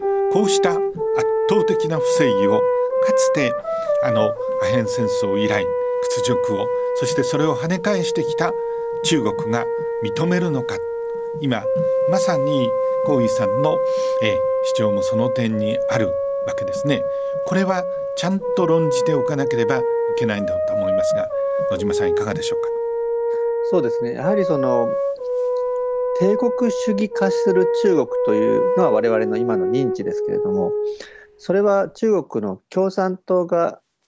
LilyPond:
\new Staff \with { instrumentName = "horn" } { \time 4/4 \tempo 4 = 62 g'4 a'4 b'4 c''8 d''16 e''16 | d''8 c''8 b'2. | ais'1 | c''1 |
cis''2. b'4 | ais'4 dis''4 cis''8 gis'8 ais'4~ | ais'4 cis''4 b'2 | ais'4 b'4 fis'4 gis'4 | }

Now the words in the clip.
こうした圧倒的な不正義をかつてあのアヘン戦争以来屈辱をそしてそれを跳ね返してきた中国が認めるのか。今まさに高井さんの、え主張もその点にある。わけですね。これはちゃんと論じておかなければいけないんだと思いますが野島さんいかがでしょうか？そうですねやはりその帝国主義化する中国というのは我々の今の認知ですけれどもそれは中国の共産党が